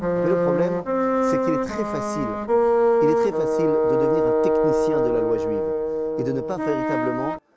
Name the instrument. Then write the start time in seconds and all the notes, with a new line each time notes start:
bassoon
0.00 F3
0.84 C4
1.68 G#3
2.46 A#3
3.30 D#3
6.56 D#4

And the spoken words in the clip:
Mais le problème, c'est qu'il est très facile, il est très facile de devenir un technicien de la loi juive et de ne pas véritablement